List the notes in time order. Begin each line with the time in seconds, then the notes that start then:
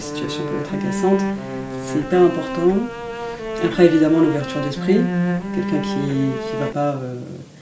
0.00 D3
0.69 G3
1.36 C3
2.02 C4
2.70 A#3
3.38 A3
3.73 D4
4.06 A#3
4.39 C4
4.75 F3
5.41 G3
6.13 A3